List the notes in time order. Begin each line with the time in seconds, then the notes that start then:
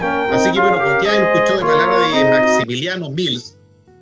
0.00 A#3 C#4 A#4 G5
0.30 C4 D#4
0.55 C#4 F4 G#4 F5
0.79 G4 A#4
1.04 G#3 G#4 C5 D#5
1.57 A#3 F4 A#4 C#5
2.11 C4 D#4 G#4 D#5
2.40 F#4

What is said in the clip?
Así que bueno, ya lo escuchó de palabra de Maximiliano Mills,